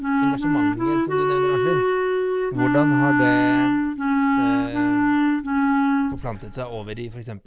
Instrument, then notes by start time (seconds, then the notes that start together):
clarinet
0.00 C#4
0.38 D4
0.76 E4
1.07 F#4
2.54 D4
3.96 C#4
4.71 D4
5.42 C#4